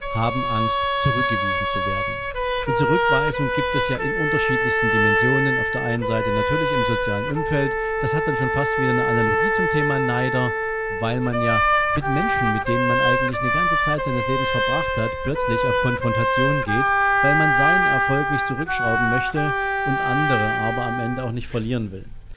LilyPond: \new Staff \with { instrumentName = "oboe" } { \time 4/4 \tempo 4 = 90 cis''2.~ cis''8 b'8 | ais'4 b'4 a'2~ | a'4 b'2 a'4~ | a'1~ |
a'4 d''4 g'4 c''4 | d''4 c''2 b'4 | c''4 g'2. | fis'4 g'2. | }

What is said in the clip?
haben Angst, zurückgewiesen zu werden. Und Zurückweisung gibt es ja in unterschiedlichsten Dimensionen. Auf der einen Seite natürlich im sozialen Umfeld. Das hat dann schon fast wieder eine Analogie zum Thema Neider, weil man ja mit Menschen, mit denen man eigentlich eine ganze Zeit seines Lebens verbracht hat, plötzlich auf Konfrontation geht, weil man seinen Erfolg nicht zurückschrauben möchte und andere aber am Ende auch nicht verlieren will.